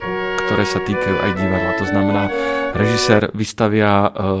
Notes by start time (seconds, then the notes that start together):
0.00 F#3 F#4 A#4 C#5
0.90 B3 B4 D5
1.35 C#4 E4 A4 E5
1.82 D4 F#5
2.09 B4
2.27 A#3 C#4 C#5
2.73 B3 F#4 B4 D5